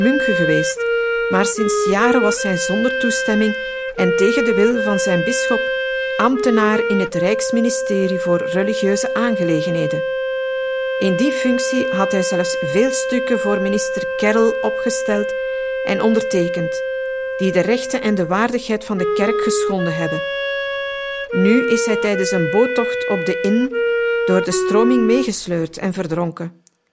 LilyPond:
\new Staff \with { instrumentName = "clarinet" } { \time 4/4 \tempo 4 = 76 c''4 ais'4 gis'8 ais'8 c''4~ | c''4 ais'4 c''2 | gis'8 ais'8 c''2.~ | c''1~ |
c''1~ | c''1 | gis'4 cis''2 ais'4 | b'2 ais'4 fis'4 | }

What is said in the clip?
München geweest maar sinds jaren was hij zonder toestemming en tegen de wil van zijn bisschop ambtenaar in het Rijksministerie voor religieuze aangelegenheden. In die functie had hij zelfs veel stukken voor minister Kerrel opgesteld en ondertekend, die de rechten en de waardigheid van de kerk geschonden hebben. Nu is hij tijdens een boottocht op de Inn door de stroming meegesleurd en verdronken.